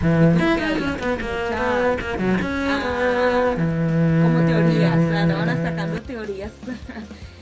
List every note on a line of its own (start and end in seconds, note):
0.01 0.39 E3
0.39 0.58 E4
0.58 0.78 D#4
0.78 0.98 C#4
0.99 1.19 B3
1.20 1.57 A#3
1.57 1.97 B3
2.00 2.18 A#3
2.18 2.38 F#3
2.41 2.81 C#4
2.81 3.57 B3
3.57 5.97 E3